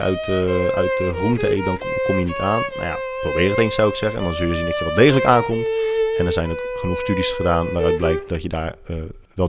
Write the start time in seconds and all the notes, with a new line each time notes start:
0.00 D#5
0.46 C5
1.13 A#4
1.36 G#4
1.56 A#4
1.80 C5
2.28 C#5
2.70 C5
4.18 D5
5.08 C5
5.30 A#4
5.51 A4
6.43 B4
7.77 A4
8.00 G4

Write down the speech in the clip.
uit, uh, uit groente eet, dan kom je niet aan. Nou ja, probeer het eens, zou ik zeggen. En dan zul je zien dat je wel degelijk aankomt. En er zijn ook genoeg studies gedaan waaruit blijkt dat je daar wel